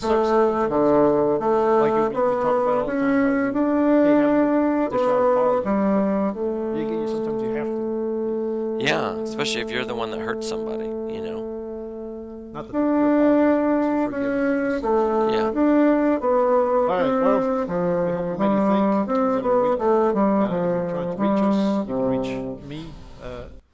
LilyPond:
\new Staff \with { instrumentName = "bassoon" } { \time 4/4 \tempo 4 = 85 a4 d4 a4 b4 | cis'4 d'2 b4 | g4 a2.~ | a1~ |
a2 d'2 | cis'4 a4 d'4 b4 | c'4 f4 g4 c'8 b8 | a8 g8 f4 g4 c4 | }